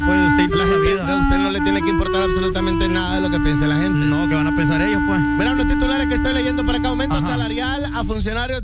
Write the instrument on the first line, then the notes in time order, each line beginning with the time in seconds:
clarinet
0.00 D4
0.48 G4
1.01 C#4
1.55 D4
1.78 E4
2.02 F#4
2.54 E4
3.06 D4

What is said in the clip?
puede usted ir La por la gente, vida. a usted no le tiene que importar absolutamente nada de lo que piense la gente. No, ¿qué van a pensar ellos, pues? Mira, unos titulares que estoy leyendo por acá. Aumento Ajá. salarial a funcionarios